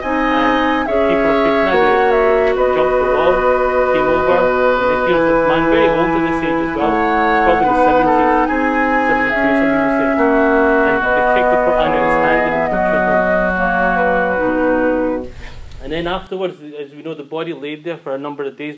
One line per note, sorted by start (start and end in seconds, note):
0.00 0.87 C4
0.00 0.86 D#4
0.00 0.85 D#5
0.00 0.86 G#5
0.86 1.71 C#4
0.86 1.68 G#4
0.86 2.55 C#5
0.86 1.70 E5
1.68 2.55 A#3
1.68 5.07 F#4
1.68 2.11 F#5
2.11 2.53 E5
2.55 4.24 B3
2.55 6.77 B4
2.55 5.10 D#5
4.26 5.08 B2
5.08 6.77 E3
5.08 7.61 E4
5.08 6.77 G#5
6.77 7.63 A3
6.77 7.62 C#5
6.77 8.45 F#5
7.63 8.48 B3
7.63 9.31 D#4
7.63 8.05 B4
8.05 8.47 A4
8.45 9.32 C4
8.45 10.16 G#4
8.45 9.30 G#5
9.30 10.99 C#4
9.30 10.16 C#4
9.30 10.99 E5
10.16 11.01 A#3
10.16 11.84 F#4
10.99 13.53 B3
10.99 11.85 B3
10.99 11.82 D#5
11.82 12.70 E3
11.82 12.69 G#4
11.82 12.24 C#5
12.27 12.48 D#5
12.49 12.66 E5
12.66 14.39 F#3
12.66 15.25 F#4
12.66 13.51 D#5
13.54 14.36 A#3
13.54 13.96 C#5
13.96 15.22 B4
14.36 15.20 D#4
14.42 15.27 B2